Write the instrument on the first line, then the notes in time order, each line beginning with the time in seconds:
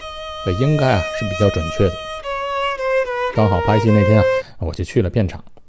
violin
0.00 D#5
2.23 C#5
2.78 C5
3.05 B4
3.35 A#4
3.86 C5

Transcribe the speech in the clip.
这应该啊是比较准确的。刚好拍戏那天啊，我就去了片场，